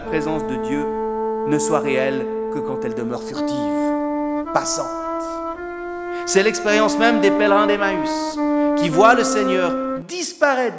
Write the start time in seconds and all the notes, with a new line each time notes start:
0.03 A3
3.33 D4
4.44 E4
5.55 F4
6.67 D4
7.79 D#4
8.34 D4
8.89 C4